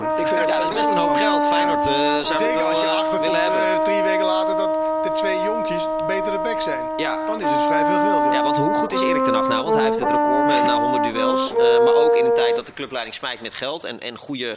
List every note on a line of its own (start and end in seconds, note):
0.00 0.74 D#4
0.75 2.23 D4
2.24 7.41 D#4
7.41 8.90 D4
8.91 9.64 C4
9.64 10.01 A3
10.03 11.12 D4
11.12 11.49 C4
11.51 12.62 A#3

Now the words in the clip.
Hè? ik vind het Ja, dat is best een hoop geld. Feyenoord eh, zou Zeker wel als je eh, achterkomt eh, drie weken later dat de twee jonkies betere back zijn. Ja. Dan is het vrij veel geld. Ja. Ja, want hoe goed is Erik ten Hag nou? Want hij heeft het record met na 100 duels. Eh, maar ook in een tijd dat de clubleiding smijt met geld en, en goede